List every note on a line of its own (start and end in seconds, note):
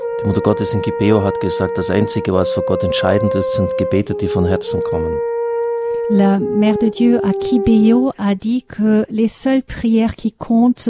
0.00 2.31 A#4
2.32 4.05 C5
4.06 4.64 G#4
4.64 6.37 A#4
6.37 6.94 G#4
6.95 8.10 G4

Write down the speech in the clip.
Die Mutter Gottes in Gibeo hat gesagt, das Einzige, was für Gott entscheidend ist, sind Gebete, die von Herzen kommen. La Mère de Dieu à Kibéo a dit que les seules prières qui comptent, ce